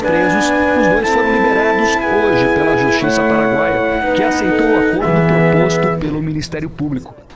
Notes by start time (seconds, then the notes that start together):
0.00 B3 D4 B4 G#5
0.99 C4 E4 A4 A5
2.00 B3 G#4 G#5
3.00 A3 C#5 F#5
4.00 B3 D#4 B4
4.48 A4
5.00 E3 B3 G#4 E5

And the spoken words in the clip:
presos, os dois foram liberados hoje pela Justiça Paraguaia, que aceitou o acordo proposto pelo Ministério Público.